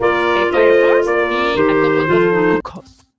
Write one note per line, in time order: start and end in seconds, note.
0.00 0.51 A#3
0.00 1.56 F4
0.00 0.51 A#4
0.00 0.52 D5
0.52 1.05 A3
0.52 1.04 C5
0.52 1.04 D#5
1.05 1.54 A#3
1.05 2.09 A#4
1.05 1.57 D5
1.54 2.07 D#3
1.54 2.07 G4
1.54 2.60 C5
2.07 2.60 F3
2.07 2.33 F4
2.07 2.60 A4
2.33 2.59 D#4